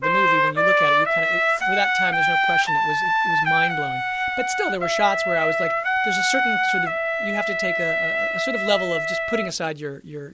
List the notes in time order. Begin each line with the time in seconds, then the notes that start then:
0.01 C5
0.55 D5
1.05 E5
1.60 F#5
2.12 G5
2.66 A5
3.45 G5
3.69 F#5
4.80 E5
5.84 F#5
6.86 E5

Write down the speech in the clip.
The movie, when you look at it, you kind of for that time, there's no question it was it, it was mind blowing. But still, there were shots where I was like, there's a certain sort of you have to take a, a, a sort of level of just putting aside your your